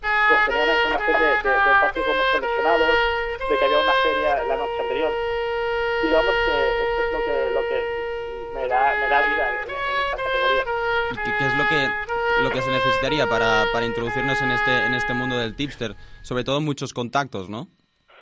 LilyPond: \new Staff \with { instrumentName = "oboe" } { \time 4/4 \tempo 4 = 124 gis'4 ais'4 gis'4 g'4 | c''4 ais'2 c''4~ | c''4 ais'2.~ | ais'1~ |
ais'2 gis'2 | cis''4 c''4 ais'4 gis'4~ | gis'4 ais'4 c''4 ais'4~ | ais'4 gis'2. | }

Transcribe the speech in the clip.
pues tenía una información de, de- de un partido con muchos lesionados, de que había una feria la noche anterior. Digamos que esto es lo que lo que me da me da vida en, en esta categoría. ¿Y qué, qué es lo que lo que se necesitaría para, para introducirnos en este en este mundo del tipster? Sobre todo muchos contactos, ¿no?